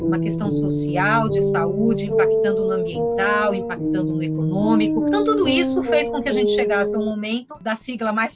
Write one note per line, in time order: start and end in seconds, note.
0.00 0.42 E3
0.43 1.27 D3
1.28 2.08 G3
2.08 2.91 A3
2.94 3.76 A#3
3.76 4.59 D#3
4.59 4.99 D#4
4.99 5.41 D4
5.44 5.85 C4
5.85 6.27 A#3
6.27 7.11 G#3